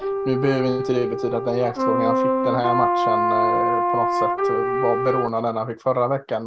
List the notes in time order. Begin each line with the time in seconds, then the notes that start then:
0.00 G4
1.75 C4
2.62 F4
4.37 G4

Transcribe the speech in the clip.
nu behöver inte det betyda att den hjärnskakning han fick den här matchen eh, på något sätt var beroende av den han fick förra veckan.